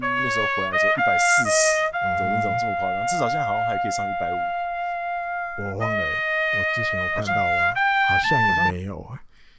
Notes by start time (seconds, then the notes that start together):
0.01 C#5
0.72 D#5
0.97 F5
1.44 D#5
1.92 F5
5.79 D#5
7.26 F5
7.75 G5
8.23 A5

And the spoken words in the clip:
那时候回来的时候一百四十的那种这么夸张。至少现在好像还可以上一百五。我忘了，我之前我看到啊，好像也没有。